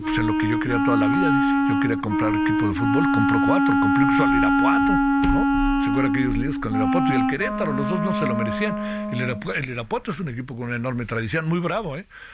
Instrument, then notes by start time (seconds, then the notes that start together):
clarinet
0.00 D#4
0.65 C#4
2.07 D#4
2.73 C#4
6.68 C4
7.36 G#3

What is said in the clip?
Pues en lo que yo quería toda la vida, dice. Yo quería comprar equipo de fútbol, compró cuatro, compró incluso al Irapuato, ¿no? Se acuerda aquellos líos con el Irapuato y el Querétaro, los dos no se lo merecían. El el Irapuato es un equipo con una enorme tradición, muy bravo, ¿eh?